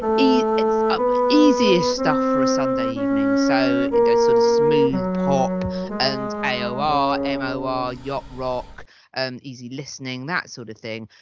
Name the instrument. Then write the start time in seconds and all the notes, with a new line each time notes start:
bassoon
0.00 A3
0.96 B3
1.96 C4
2.94 C#4
3.90 A#3
4.92 F#3
5.88 G#3
6.85 C#3